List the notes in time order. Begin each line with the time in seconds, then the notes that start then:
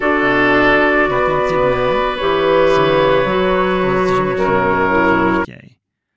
0.00 D4 F#4 A4 D5
1.09 B3 B4
2.17 E3 G4 C#5
3.24 F#3 F#4
4.37 F#2 A#4
4.89 E4